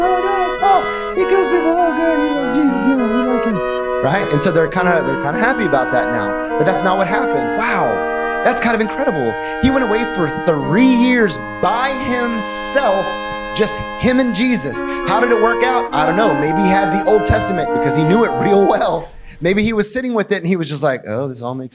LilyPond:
<<
  \new Staff \with { instrumentName = "flute" } { \time 4/4 \tempo 4 = 102 dis''4 e''4 fis''2~ | fis''4 e''4 dis''4 cis''4~ | cis''4 b'4 dis''4 f''4~ | f''4 dis''2 g''4~ |
g''2 ais''4 gis''4~ | gis''1~ | gis''2 ais''4 gis''4 | g''4 f''2 g''4 | }
  \new Staff \with { instrumentName = "oboe" } { \time 4/4 b'2 cis''4 b'4~ | b'8 ais'8 b'8 cis''8 dis''8 b'4. | ais'4 fis'2 b'4 | ais'8 gis'8 g'2 ais'4~ |
ais'2. c''4~ | c''1~ | c''4 cis''2 c''4 | ais'4 c''4 ais'2 | }
  \new Staff \with { instrumentName = "clarinet" } { \time 4/4 fis'4 gis'4 fis'8 e'8 dis'4 | cis'4 gis'4 fis'4 gis'4 | fis'8 e'8 dis'2. | d'4 ais2 dis'4~ |
dis'1~ | dis'1~ | dis'4 f'2 dis'4~ | dis'2 d'4 ais4 | }
  \new Staff \with { instrumentName = "bassoon" } { \time 4/4 b4 gis4 ais4 b4 | e8 fis8 gis8 ais8 b4 e4 | fis4 b,4 b4 ais8 gis8 | ais4 dis2 dis'4~ |
dis'2 g4 gis4~ | gis1~ | gis4 cis'8 c'8 ais4 c'8 d'8 | dis'4 gis4 ais4 dis4 | }
>>